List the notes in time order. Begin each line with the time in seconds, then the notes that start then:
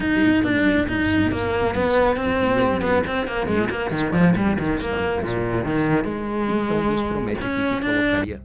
0.00 D#4
0.43 D4
0.88 D#4
1.31 A#3
1.75 B3
2.16 C4
2.81 B3
3.07 C4
3.27 A#3
3.47 G#3
3.70 A#3
3.91 D#3
4.12 F3
4.35 G3
4.59 D#3
4.80 A#3
5.22 A#2
5.64 D#3
6.04 G#3
7.41 C#4
7.81 D4